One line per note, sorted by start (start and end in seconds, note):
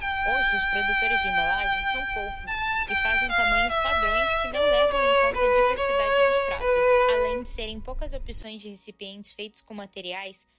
0.00 2.46 G5
2.46 2.87 A5
2.88 3.29 G5
3.29 3.69 F5
3.69 4.51 E5
4.53 4.91 D5
4.91 5.32 C#5
5.34 5.76 B4
5.76 6.59 C#5
6.60 7.42 B4